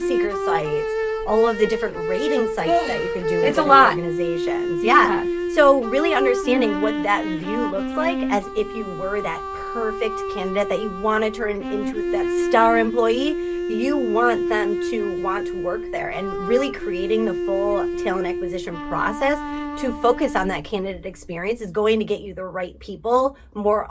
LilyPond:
\new Staff \with { instrumentName = "viola" } { \time 4/4 \tempo 4 = 93 f'8 g'8 a'4 ais'4 a'4 | ais'4 a'8 g'8 f'2~ | f'4 g'4 d'4 dis'8 d'8 | c'4 g'2.~ |
g'2 c'8 f'4 e'8 | f'1~ | f'4 g'4 f'2~ | f'4 d'2. | }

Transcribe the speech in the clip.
seeker sites, all of the different rating sites that you can do with It's a lot. organizations. Yeah. So really understanding what that view looks like as if you were that perfect candidate that you want to turn into that star employee, you want them to want to work there and really creating the full talent acquisition process to focus on that candidate experience is going to get you the right people more